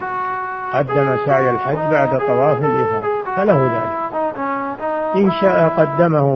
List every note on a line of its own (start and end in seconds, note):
0.00 0.86 F#4
0.88 1.29 G#4
1.29 1.73 F#4
1.75 2.18 D#4
2.18 2.62 G#4
2.62 3.02 A4
3.02 3.24 G#4
3.25 3.47 F#4
3.48 4.12 E4
4.12 4.34 D#4
4.35 4.78 C#4
4.78 5.22 D#4
5.25 6.08 E4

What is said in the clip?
قدم سعي الحج بعد طواف الإفاضة فله ذلك. إن شاء قدمه